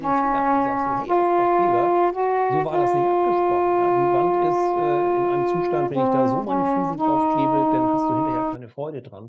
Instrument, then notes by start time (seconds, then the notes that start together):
saxophone
0.00 C#4
1.05 F4
2.12 F#4
2.68 F4
5.91 C4
6.44 C#4
6.95 D#4